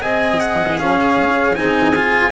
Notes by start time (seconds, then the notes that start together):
0.00 C4 G#4 D#5 G#5
0.39 F#5
0.78 C#4 C#5 F5
1.54 C4 D#4 G#4 G#5
1.95 F4